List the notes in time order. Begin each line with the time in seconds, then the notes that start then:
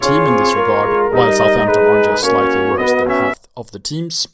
0.00 C#4 F4 G#4 C#5
0.27 C4
0.55 A#3 A#4
0.83 G#3
1.11 G3 D#4 D#5
1.65 G#3 G#4 B4
2.21 A#3 C#4 F#4 C#5
2.77 B3 D#5
3.06 C#4 E5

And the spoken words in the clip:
team in this regard, while Southampton are just slightly worse than half of the teams.